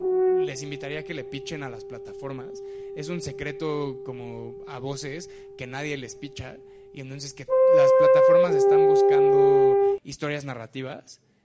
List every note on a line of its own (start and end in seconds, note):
0.00 0.49 F#4
0.49 7.48 G4
7.48 8.48 C5
8.48 9.98 G4